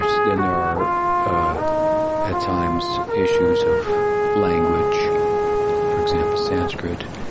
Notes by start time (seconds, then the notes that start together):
0.00 G#4
0.37 F#4
0.78 F4
1.56 D#4
2.31 F4
3.07 A#4
3.85 G#4